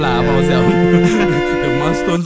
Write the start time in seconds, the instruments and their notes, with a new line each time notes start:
0.00 cello F3, viola F4, violin A4 F5
1.11 cello D4, violin B4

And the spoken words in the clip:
lah, Yeah. among ourselves. the milestones